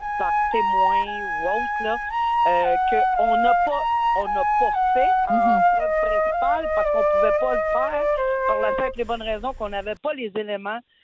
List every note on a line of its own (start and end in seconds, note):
0.00 0.51 G#5
0.51 1.04 A#5
1.05 2.10 G#5
2.10 2.63 A#5
2.63 3.15 F#5
3.15 3.68 F5
3.70 4.22 A#5
4.25 4.73 G#5
4.73 5.26 F#5
5.27 5.79 F5
5.79 6.32 D#5
6.32 6.58 F5
6.60 6.85 D#5
6.85 7.37 D5
7.38 7.90 D#5
7.91 8.17 D5
8.17 8.95 C5